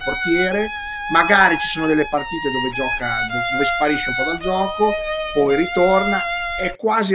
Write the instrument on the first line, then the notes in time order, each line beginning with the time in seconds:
violin
0.00 F#5
0.51 G#5
2.16 A#5
2.72 G#5
3.02 F#5
3.29 F5
3.84 F#5
4.40 D#5
5.48 F5